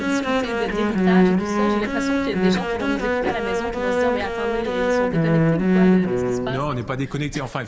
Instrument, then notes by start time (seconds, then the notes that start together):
cello
0.00 C#4
0.23 C4
0.43 A#3
0.70 G#3
0.94 F#3
1.38 G#3
1.86 C#4
2.34 F#3
2.57 A#3
2.80 C#4
3.00 B3
3.30 A#3
3.73 B3
4.21 A#3
4.65 B3
5.13 E3
5.58 F#3
6.05 B2